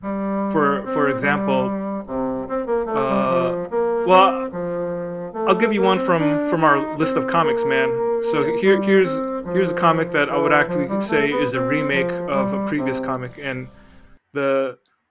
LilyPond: \new Staff \with { instrumentName = "bassoon" } { \time 4/4 \tempo 4 = 146 g2 c'4 g4~ | g4 c4 c'8 ais8 a8 g8 | f4 ais4 c'4 f4~ | f4 a4 ais8 c'8 d'4 |
dis'4 c'4 ais2~ | ais4 g4 c'4 f4~ | f4 e4 f8 g8 a8 b8 | c'4 f4 g4 c4 | }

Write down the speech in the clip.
for for example, uh, well, I'll give you one from from our list of comics, man. So Yeah. here here's here's a comic that I would actually say is a remake of a previous comic, and the